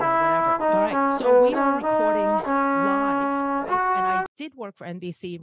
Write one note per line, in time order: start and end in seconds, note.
0.00 0.60 E4
0.60 0.90 D#4
0.90 1.21 C#4
1.21 1.52 B3
1.53 1.82 C#4
1.82 2.43 D#4
2.44 3.67 C#4
3.68 4.26 F#4